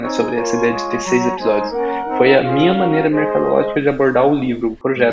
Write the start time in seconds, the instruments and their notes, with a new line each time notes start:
0.00 bassoon C4, saxophone D#4 C#5, flute G#5
0.15 saxophone G#4
0.34 bassoon A#3, saxophone F4 C#5
0.71 bassoon G#3
1.04 bassoon F#3, saxophone F#4, flute A#5
1.36 bassoon G#3, saxophone D#4 C5, flute G#5
1.69 bassoon A#3, saxophone C#4 A#4, flute F#5
2.05 bassoon C4, saxophone D#4
2.41 bassoon C#4, saxophone F4 G#4, flute F5
2.76 saxophone F#4 A#4
3.09 bassoon G#3, saxophone G#4 C5, flute D#5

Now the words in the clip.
né, sobre essa ideia de ter seis episódios, foi a minha maneira mercadológica de abordar o livro, o projeto,